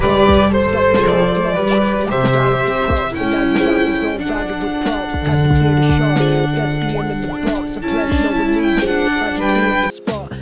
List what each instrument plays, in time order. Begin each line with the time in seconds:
0.00 double bass G3, viola G4, flute B4, violin D5
0.49 viola A4, violin C5, flute C5
1.05 double bass F3, violin D5
1.54 double bass G3, viola G4, flute B4
2.10 double bass C3, flute C5, violin E5
2.61 double bass C4
3.11 double bass C#4, viola E4, flute A4, violin G5
4.17 viola D4, double bass D4, violin F#5
5.21 double bass D3
7.30 double bass D4
7.81 double bass C#4, viola E4, violin A5
8.07 viola D4
8.32 viola E4
8.62 violin G5
8.85 viola D4, double bass D4, violin F#5
9.38 double bass G3, flute B4, violin G5